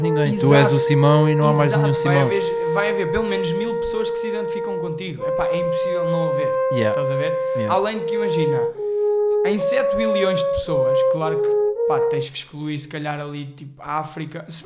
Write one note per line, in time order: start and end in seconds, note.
0.00 0.27 A4
0.28 5.18 A#4
5.18 7.90 C5
7.92 8.73 A#4
8.74 9.55 G#4
9.55 10.64 C#5
10.65 11.20 C5
11.21 11.75 G#4
11.75 12.30 A#4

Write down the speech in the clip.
ninguém. Tu és Exato. o Simão e não há mais Exato, nenhum vai Simão. haver, vai haver pelo menos mil pessoas que se identificam contigo. Epá, é impossível não haver. Yeah. Estás a ver? Yeah. Além de que, imagina, em 7 bilhões de pessoas, claro que pá, tens que excluir se calhar ali tipo a África.